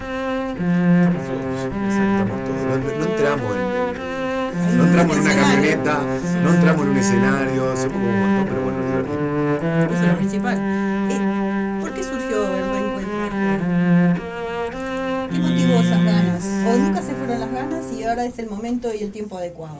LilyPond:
\new Staff \with { instrumentName = "cello" } { \time 4/4 \tempo 4 = 106 c'4 f4 c4 g4 | c4 a4 b4 c'4 | f4 g4 c4 f4 | g4 c4 g4 c4 |
d4 e8 f8 g2~ | g4 c'2 gis8 g8 | f4 ais4 c'4 f4~ | f4 g4 c2 | }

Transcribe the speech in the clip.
Sí, Estamos todos. exacto. Estamos todos. No, no- no entramos en, en- en- En no entramos en una escenario. camioneta, no entramos en un escenario, somos como un montón, pero bueno, nos divertimos. Eso es lo principal. Eh, ¿Por qué surgió el reencuentro este? ¿Qué Y- motivó esas ganas? ¿O nunca se fueron las ganas y ahora es el momento y el tiempo adecuado?